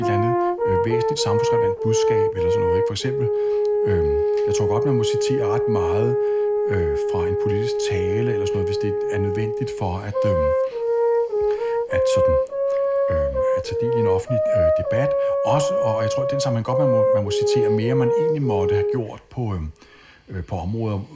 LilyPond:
\new Staff \with { instrumentName = "horn" } { \time 4/4 \tempo 4 = 101 f'4 ais'8 a'8 ais'4 a'4 | ais'4 gis'2.~ | gis'1~ | gis'1~ |
gis'4 c''4 ais'4 gis'8 ais'8 | c''4 cis''4. c''8 ais'4 | dis''4 cis''2. | c''4 gis'4 ais'4 gis'4 | }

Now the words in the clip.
eller andet øh, væsentligt samfundsrelevant budskab eller sådan noget. Ikke? For eksempel, øh, jeg tror godt, man må citere ret meget øh, fra en politisk tale eller sådan noget, hvis det er nødvendigt for at, øh, at sådan øh, at tage del i en offentlig øh, debat. Også, og jeg tror, den sammenhæng godt, man må, man må citere mere, man egentlig måtte have gjort på, øh, øh på områder,